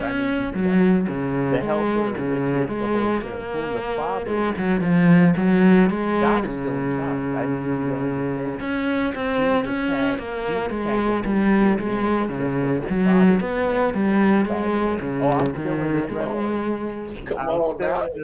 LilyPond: \new Staff \with { instrumentName = "cello" } { \time 4/4 \tempo 4 = 112 cis'4 fis4 cis4 gis4 | cis4 gis4 ais2 | gis8 fis8 f4 fis4 gis4 | cis1 |
cis'4 c'4 cis'4 ais4 | gis4 g4 gis4 cis4 | fis4 b4 g4 gis4 | cis4 dis4 gis2 | }